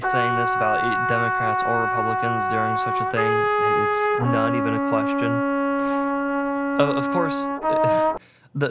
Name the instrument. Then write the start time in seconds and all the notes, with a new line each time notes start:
trombone
0.02 F#4
3.16 G#4
4.23 C#4
7.62 D#4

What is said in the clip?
saying this about Democrats or Republicans during such a thing. It's not even a question. Of course, the